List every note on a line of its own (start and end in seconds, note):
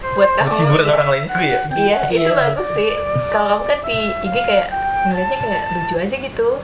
0.02 0.44 C5
0.45 0.84 D5
0.84 1.26 E5
1.26 1.69 F#5
1.70 1.90 G5
1.90 2.12 F#5
2.16 2.55 E5
2.55 3.82 D5
3.82 4.24 E5
4.24 4.67 F5
4.70 5.12 G5
5.12 5.97 A5